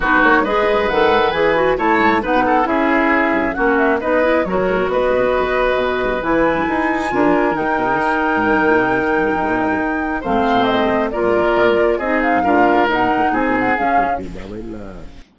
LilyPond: <<
  \new Staff \with { instrumentName = "flute" } { \time 4/4 \tempo 4 = 135 b'8 cis''8 dis''4 fis''4 gis''4 | a''4 fis''4 e''2 | fis''8 e''8 dis''4 cis''4 dis''4~ | dis''2 gis''2~ |
gis''4 g''2.~ | g''2. f''4 | dis''4 d''2 dis''8 f''8~ | f''4 fis''4 gis''8 fis''8 f''4 | }
  \new Staff \with { instrumentName = "oboe" } { \time 4/4 fis'4 b'2. | cis''4 b'8 a'8 gis'2 | fis'4 b'4 ais'4 b'4~ | b'1 |
ais'1~ | ais'2. c''4~ | c''4 ais'2 gis'4 | ais'2 gis'2 | }
  \new Staff \with { instrumentName = "clarinet" } { \time 4/4 dis'4 gis'4 a'4 gis'8 fis'8 | e'4 dis'4 e'2 | cis'4 dis'8 e'8 fis'2~ | fis'2 e'2 |
f'4 dis'2.~ | dis'2. c'4~ | c'4 f'2 dis'4 | f'4 dis'2 cis'4 | }
  \new Staff \with { instrumentName = "bassoon" } { \time 4/4 b8 ais8 gis4 dis4 e4 | a4 b4 cis'2 | ais4 b4 fis4 b4~ | b4 b,4 e4 dis'4 |
d'4 dis'2 dis4~ | dis4 dis'2 a4~ | a4 ais2 c'4 | d'4 dis'4 c'4 cis'4 | }
>>